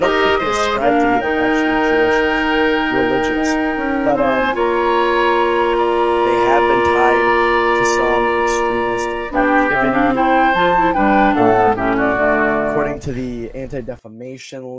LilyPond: <<
  \new Staff \with { instrumentName = "flute" } { \time 4/4 \tempo 4 = 148 dis''2 f''4 g''4~ | g''1~ | g''2~ g''16 gis''4 ais''8.~ | ais''1~ |
ais''1~ | ais''2. g''4 | e''8 f''8 g''4 a''4 g''4 | fis''4 e''8 d''2~ d''8 | }
  \new Staff \with { instrumentName = "oboe" } { \time 4/4 ais'4 c''4 ais'2~ | ais'1~ | ais'2~ ais'16 c''4 cis''8.~ | cis''2~ cis''16 d''4.~ d''16~ |
d''1~ | d''2. g'4~ | g'4 c''2 b'4 | a'4 g'8 fis'2~ fis'8 | }
  \new Staff \with { instrumentName = "clarinet" } { \time 4/4 g'4 gis'4 d'4 dis'4~ | dis'1~ | dis'2.~ dis'16 f'8.~ | f'1~ |
f'1~ | f'2. d'4 | c'8 d'8 e'4 f'8 e'8 d'4~ | d'8 b8 cis'4 a2 | }
  \new Staff \with { instrumentName = "bassoon" } { \time 4/4 dis'4 gis4 ais4 dis4~ | dis1~ | dis16 dis'4 cis'4 c'4 ais8.~ | ais1~ |
ais1~ | ais2. b4 | c'2 f4 g4 | a4 a,4 d2 | }
>>